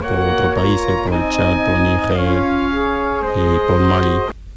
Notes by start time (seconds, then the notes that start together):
0.00 A#3 F#4 C#5 F#5
0.56 F4 A#5
1.06 C4 D#4 D#5 G#5
2.14 C#4 F4 C#5 F5
2.71 G#4
3.21 G#3 C5 D#5
3.74 F#4